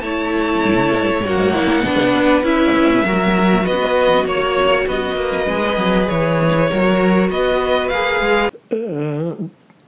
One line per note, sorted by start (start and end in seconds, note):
0.00 1.21 A3
0.00 1.23 E4
0.00 1.85 C#5
0.00 1.22 A5
1.24 1.84 A#3
1.24 1.54 F#4
1.24 2.45 F#5
1.54 1.84 E4
1.84 2.42 B3
1.84 2.43 D4
1.84 3.04 B4
2.42 3.03 C#4
2.42 3.04 E4
2.42 3.65 E5
3.04 3.65 F#3
3.04 5.48 F#4
3.04 3.64 A#4
3.64 4.25 B3
3.64 4.24 B4
3.64 4.26 D#5
4.25 4.85 A#3
4.25 4.87 C#5
4.87 5.16 B3
4.87 6.69 B4
4.87 6.08 D#5
5.16 5.46 A#3
5.47 5.77 G#3
5.47 6.69 G#4
5.77 6.07 F#3
6.08 6.70 E3
6.08 7.29 C#5
6.70 7.29 F#3
6.70 7.92 F#4
6.70 7.30 A#4
7.29 7.90 B3
7.29 8.49 B4
7.29 7.88 D#5
7.88 8.20 A#3
7.88 8.49 G#4
7.88 8.49 F5
8.20 8.49 G#3